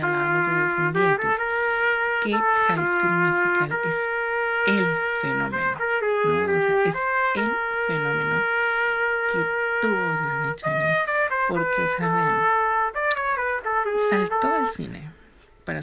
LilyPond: \new Staff \with { instrumentName = "trumpet" } { \time 4/4 \tempo 4 = 130 f'2 g'8 a'8 ais'4~ | ais'4 a'4 f'2 | ais'1 | c''8 ais'8 gis'4 g'4 c''4 |
ais'1~ | ais'2. dis''4 | d''8 c''8 b'4 a'2 | d''8 cis''8 b'8 a'8 gis'4 a'4 | }